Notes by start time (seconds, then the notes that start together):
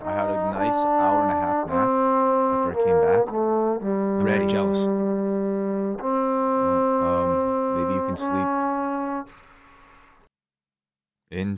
0.00 D#4
0.58 D4
1.67 C4
2.72 A#3
3.29 A3
3.80 G3
6.00 C4
8.17 C#4